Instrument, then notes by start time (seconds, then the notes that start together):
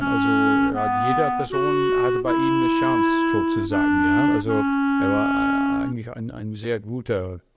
clarinet
0.00 C#4
0.72 B3
1.50 F#4
2.23 E4
3.68 D4
4.45 C#4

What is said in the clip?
Also hat jede Person hatte bei ihm eine Chance, sozusagen, ja. Also er war äh, eigentlich ein, ein sehr guter